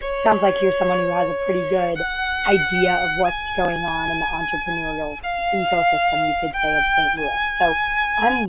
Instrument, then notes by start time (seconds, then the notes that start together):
violin
0.01 C#5
1.94 F#5
3.24 G#5
5.23 F5
6.53 G5
7.17 G#5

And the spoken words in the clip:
it sounds like you're someone who has a pretty good idea of what's going on in the entrepreneurial ecosystem, you could say, of St. Louis. So I'm